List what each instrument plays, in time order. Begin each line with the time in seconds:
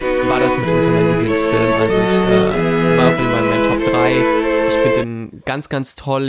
0.00 cello B3, viola D#4, violin F#4 B4
0.62 cello E3, viola E4, violin G#4
1.26 cello A3, violin A4 C#5
1.88 cello F#3, viola F#4, violin D#5
2.49 viola B3, violin G#4 E5
2.56 cello E3
3.16 cello G#3, viola E4, violin B4
3.77 cello A3, violin A4 C5
4.10 violin B4
4.42 violin C5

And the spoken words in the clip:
war das mitunter mein Lieblingsfilm. Also ich äh, war auf jeden Fall in meinen Top 3. Ich finde den ganz, ganz toll.